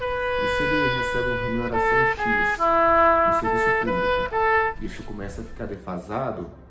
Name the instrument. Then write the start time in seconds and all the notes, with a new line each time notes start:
oboe
0.00 B4
1.72 A4
2.17 G#4
2.58 E4
3.43 A4
3.86 B4
4.31 A4